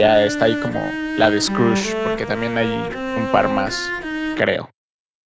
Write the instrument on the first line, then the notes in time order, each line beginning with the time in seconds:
cello
0.00 D4
0.72 D#4
1.47 G3
1.83 A3
2.18 A#3
2.93 C4
3.69 F4
4.02 D#4